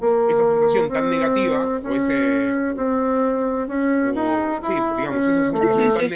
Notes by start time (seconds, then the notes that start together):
0.00 A#3
0.88 C4
1.83 C#4
2.76 C4
3.67 C#4
4.15 D#4
4.62 E4
5.08 C#4
5.52 A3